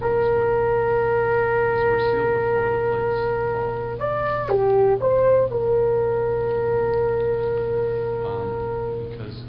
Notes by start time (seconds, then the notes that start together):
0.01 A#4
3.99 D5
4.49 G4
5.00 C5
5.50 A#4